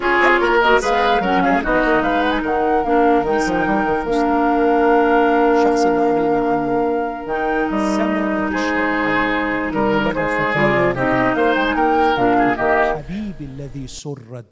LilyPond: <<
  \new Staff \with { instrumentName = "flute" } { \time 4/4 \tempo 4 = 148 cis''4. dis''8 f''4 fis''8 f''8 | dis''4 f''8 fis''16 gis''16 fis''4 f''4 | g''2 f''2~ | f''1~ |
f''2 g''4 dis''4~ | dis''4 c''2. | ais'4 c''4 d''4 dis''4 | f''8 g''16 gis''16 g''4 f''4 dis''4 | }
  \new Staff \with { instrumentName = "oboe" } { \time 4/4 gis'4 ais'4 b'4 ais'8 gis'8 | fis'4 b'4 ais'2~ | ais'1~ | ais'1~ |
ais'1~ | ais'4 gis'2. | ais'4 gis'2 g'4 | c''4 ais'4. gis'8 g'4 | }
  \new Staff \with { instrumentName = "clarinet" } { \time 4/4 f'4. fis'8 gis'4 cis'4 | dis'2. d'4 | dis'2 d'2~ | d'1~ |
d'2 dis'2~ | dis'1~ | dis'2 f'4 dis'4~ | dis'2 d'4 ais4 | }
  \new Staff \with { instrumentName = "bassoon" } { \time 4/4 cis'8 c'8 ais4 gis4 fis4 | b8 ais8 gis4 dis4 ais4 | dis8 f8 g8 dis8 ais2~ | ais1~ |
ais2 dis4 g4~ | g4 gis2. | g4 gis4 g8 f8 c'4 | ais8 gis8 ais4 ais,4 dis4 | }
>>